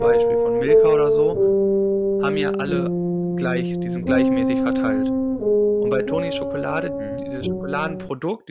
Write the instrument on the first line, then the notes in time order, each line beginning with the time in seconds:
tuba
0.00 A#3
0.66 A3
1.34 G3
2.67 F3
4.06 C4
5.39 G#3
6.06 C#4
7.43 F#3